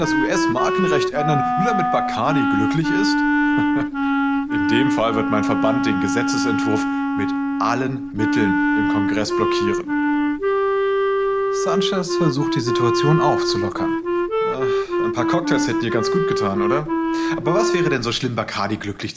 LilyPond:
\new Staff \with { instrumentName = "clarinet" } { \time 4/4 \tempo 4 = 107 dis'8 e'8 fis'4 b2 | cis'4 d'2 cis'4 | d'4 cis'2.~ | cis'2~ cis'8 d'4.~ |
d'8 f'4 d'4 g'4.~ | g'4. f'8 e'8 f'4.~ | f'8 e'8 f'8 a'8 g'8 f'8 e'8 d'8 | e'16 f'16 g'4 f'8 e'4 f'4 | }